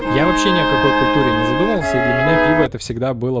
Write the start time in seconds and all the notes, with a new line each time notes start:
0.00 G#3 D#4 C5 G#5
1.78 C#4 G#4 E5
2.22 B3 D#4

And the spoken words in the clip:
Я вообще ни о какой культуре не задумывался, и для меня пиво это всегда было